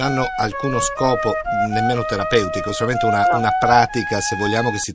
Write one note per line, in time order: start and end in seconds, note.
0.00 0.49 F#5
0.51 0.95 C#5
0.95 1.44 D#5
1.44 1.68 F5
1.69 1.93 F#5
1.93 2.90 D#5
2.91 3.38 F5
3.38 3.86 F#5
3.88 4.84 G#5